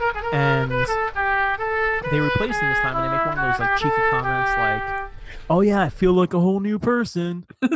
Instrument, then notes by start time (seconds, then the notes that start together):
oboe
0.00 A#4
0.14 G#4
0.22 A#4
0.69 B4
0.87 A4
1.15 G4
1.58 A4
2.03 B4
2.48 G#4
2.92 E4
3.36 F#4
3.59 G4
3.80 A4
4.23 G4